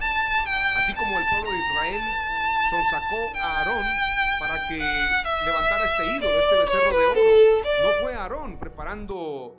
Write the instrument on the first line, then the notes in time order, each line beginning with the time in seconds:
violin
0.00 A5
0.45 G5
0.96 A5
1.45 A#5
1.92 A5
3.33 G5
4.79 F#5
5.24 E5
6.21 D5
6.68 C#5
6.91 B4
7.14 A4
7.63 D5